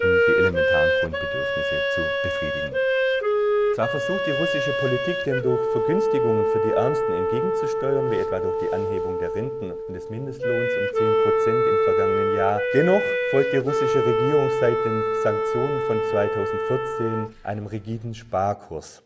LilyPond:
\new Staff \with { instrumentName = "clarinet" } { \time 4/4 \tempo 4 = 111 ais'4 c''4 cis''2~ | cis''4 c''4 gis'4 cis''4~ | cis''4.~ cis''16 b'16 a'2~ | a'1~ |
a'2.~ a'16 b'8.~ | b'16 a'2. b'8.~ | b'4~ b'16 a'2~ a'8.~ | a'1 | }